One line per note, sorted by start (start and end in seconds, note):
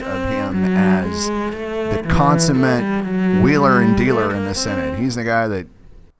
0.00 0.51 C4
0.52 1.02 F#3
1.02 1.53 G#3
1.53 2.03 A3
2.04 2.55 E3
2.56 2.78 A3
2.78 3.03 G3
3.03 3.54 F#3
3.56 4.05 G3
4.05 4.30 A3
4.31 4.55 A#3
4.55 5.06 C4